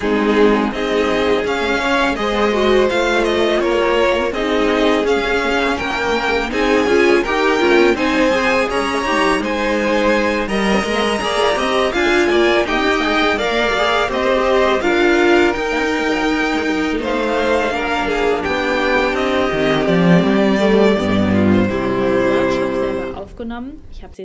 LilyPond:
<<
  \new Staff \with { instrumentName = "violin" } { \time 4/4 \tempo 4 = 83 gis'4 dis''4 f''4 dis''4 | f''8 dis''8 cis''4 dis''4 f''4 | g''4 gis''4 g''4 gis''4 | ais''4 gis''4. ais''4.~ |
ais''8 gis''4 g''4 f''4 dis''8~ | dis''8 f''4 g''2 f''8~ | f''4. g''4 dis''4 d''8~ | d''4.~ d''16 c''2~ c''16 | }
  \new Staff \with { instrumentName = "violin" } { \time 4/4 dis'4 gis'4. cis''8 c''4~ | c''4 ais'4 gis'2 | ais'4 gis'4 ais'4 c''4 | cis''4 c''4. dis''4 d''8 |
dis''8 f''8 d''8 dis''4 d''4 c''8~ | c''8 ais'2. c''8~ | c''8 ais'8 gis'8 g'2~ g'8~ | g'4. f'8 e'2 | }
  \new Staff \with { instrumentName = "viola" } { \time 4/4 c'4 dis'4 cis'4 gis'8 fis'8 | f'2 dis'4 cis'4~ | cis'4 dis'8 f'8 g'8 f'8 dis'8 gis'8~ | gis'8 g'8 dis'4. ais'4 gis'8 |
g'8 f'4 g'8 gis'8 ais'8 gis'8 g'8~ | g'8 f'4 dis'2~ dis'8~ | dis'8 d'2~ d'8 c'4~ | c'8 a8 b4 g2 | }
  \new Staff \with { instrumentName = "cello" } { \time 4/4 gis4 c'4 cis'4 gis4 | a4 ais4 c'4 cis'4 | ais4 c'8 cis'8 dis'8 cis'8 c'4 | cis'8 dis'8 gis4. g8 gis8 ais8 |
c'8 d'8 ais8 dis'4 ais4 c'8~ | c'8 d'4 dis'2 a8~ | a8 ais4 b4 c'8 dis8 f8 | g4 g,4 c2 | }
>>